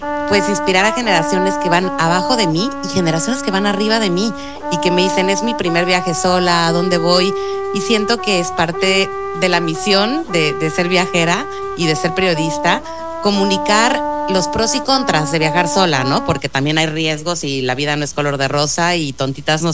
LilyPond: \new Staff \with { instrumentName = "trombone" } { \time 4/4 \tempo 4 = 117 d'4. e'8 d'4. cis'8 | d'4 cis'2.~ | cis'4 d'2 fis'4~ | fis'4 g'2. |
fis'4 g'2 fis'4 | g'2. fis'4 | d'4 e'4 d'2~ | d'4 cis'4 d'4 cis'4 | }